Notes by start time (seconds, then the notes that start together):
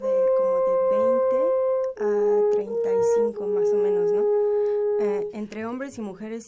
0.00 C5
1.97 G#4
2.66 A#4
3.33 G#4